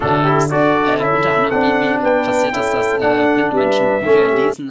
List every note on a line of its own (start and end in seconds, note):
0.00 0.52 D3
0.00 0.24 D4
0.00 0.22 F#4
0.00 0.49 A4
0.22 0.49 E4
0.22 0.48 G4
0.50 1.00 D4
0.50 0.98 F#4
0.50 2.01 A4
0.50 1.01 D5
0.98 1.51 C#4
0.98 1.49 E4
0.98 1.49 E5
1.49 2.02 C4
1.49 2.52 D4
1.49 2.00 F#5
2.02 2.52 B3
2.02 2.53 B4
2.02 3.00 G5
2.52 3.02 C#4
2.52 3.01 E4
2.52 3.54 A4
3.00 4.02 D4
3.00 3.51 D4
3.00 3.51 F#5
3.51 4.02 G3
3.51 4.04 B4
3.51 4.54 E5
4.04 4.54 A3
4.04 4.54 C#4
4.04 4.29 A4
4.29 4.54 G4